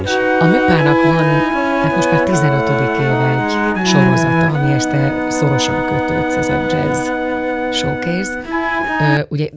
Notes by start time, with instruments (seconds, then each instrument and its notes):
0.00 cello D#4, saxophone F#4, horn B4, trumpet F#5
0.77 cello E4, saxophone E4, trumpet G#5
1.15 cello D#4
1.53 cello C#4, horn C#5
1.90 cello B3
2.31 cello A3, trumpet F#5
3.00 saxophone D#4, horn B4
3.38 cello G#3
3.75 cello F#3, saxophone E4, trumpet G#5
4.15 cello E3
4.50 cello B3, saxophone D#4, trumpet F#5
8.45 cello E4, saxophone E4, trumpet G#5
8.86 saxophone D#4, cello D#4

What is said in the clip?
is. A műpának van, hát most már 15. éve egy sorozata, ami este szorosan kötődsz, ez a Jazz Showcase. ugye,